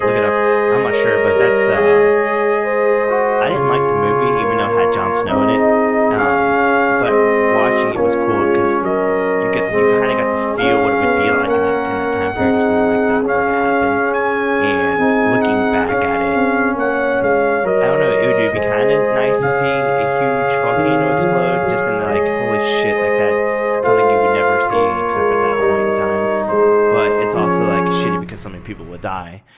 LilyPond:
<<
  \new Staff \with { instrumentName = "trumpet" } { \time 4/4 \tempo 4 = 68 dis''1 | cis''2 dis''4 f''4 | dis''4 cis''4 dis''2 | f''4 fis''2 f''4 |
gis''4. fis''8 f''4 fis''8 f''8 | dis''2 f''2~ | f''4 dis''2 f''4 | cis''2 c''4 cis''4 | }
  \new Staff \with { instrumentName = "horn" } { \time 4/4 c''4 cis''2 c''4 | gis'4 ais'4 gis'2~ | gis'8 fis'8 f'4 ais'4 gis'4~ | gis'4 ais'4 gis'2~ |
gis'2. cis''4~ | cis''4 c''4 cis''2~ | cis''2 c''2 | ais'2 gis'2 | }
  \new Staff \with { instrumentName = "trombone" } { \time 4/4 gis'4 ais'4 gis'4. fis'8 | f'2 dis'4 cis'4 | c'4 cis'2 c'4 | cis'2 dis'4 cis'4~ |
cis'4 dis'4 cis'2 | ais'4 gis'2.~ | gis'2. f'4~ | f'4 dis'2 cis'4 | }
  \new Staff \with { instrumentName = "tuba" } { \time 4/4 gis4. g8 gis2 | cis4 ais4 c'4 cis'4 | gis4 ais8 gis8 fis4 gis4 | cis'8 b8 ais4 c'4 cis'4~ |
cis'4 c'4 cis'8 c'8 ais8 gis8 | fis4 gis4 cis4. dis8 | f8 fis8 gis2 a4 | ais8 gis8 g4 gis4 f4 | }
>>